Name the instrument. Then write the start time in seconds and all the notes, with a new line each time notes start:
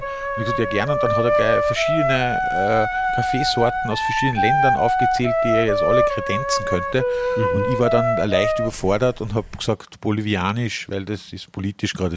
flute
0.00 C#5
0.87 D5
1.75 E5
2.17 F#5
3.90 A5
4.36 G5
4.75 F#5
5.23 E5
5.67 D5
6.08 C#5
6.97 B4
7.82 E5
8.28 D#5